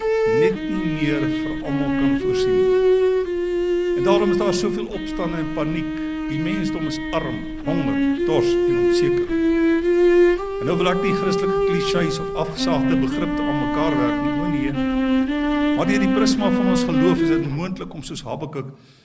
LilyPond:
\new Staff \with { instrumentName = "viola" } { \time 4/4 \tempo 4 = 110 a'4 dis'2 cis'4 | fis'2 f'2~ | f'4 dis'2.~ | dis'2 cis'4 f'4~ |
f'4 e'4 f'4 g'4~ | g'2. c'4 | d'2. c'4 | d'4 c'4 b4 c'8 e'8 | }